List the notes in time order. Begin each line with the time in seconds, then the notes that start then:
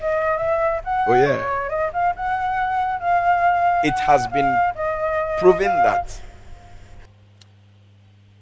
0.00 D#5
0.37 E5
0.84 F#5
1.25 C#5
1.69 D#5
1.92 F5
2.16 F#5
2.99 F5
3.85 F#5
4.30 F5
4.75 D#5
5.62 F5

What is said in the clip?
oh, yeah. It has been proven that